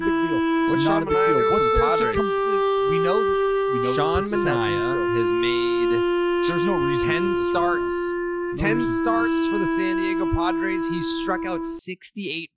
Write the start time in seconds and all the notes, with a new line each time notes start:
0.00 E4
1.07 A4
2.13 G4
4.31 F4
8.59 E4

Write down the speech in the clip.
big deal. It's What's not Sean a big Manaea deal. doing What's the there to Padres? come? We know that we know. Sean that this is how things Manaea go. has made There's no reason. for 10 this right starts. now. No 10 reason for starts for the San Diego Padres. He struck out 68